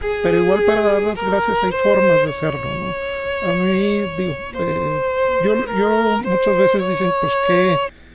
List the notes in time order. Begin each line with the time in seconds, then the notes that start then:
0.01 G#4
1.15 A#4
1.71 C5
2.26 C#5
4.53 C5
5.66 A#4
6.23 C5
6.78 C#5